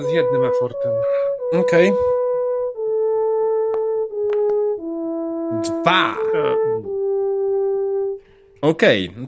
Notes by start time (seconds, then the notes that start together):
0.00 B4
0.71 C#5
1.38 B4
2.75 A4
4.09 G#4
4.78 E4
6.14 A4
6.83 G4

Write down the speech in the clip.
z jednym efortem. Okej. Dwa. E, Okej, no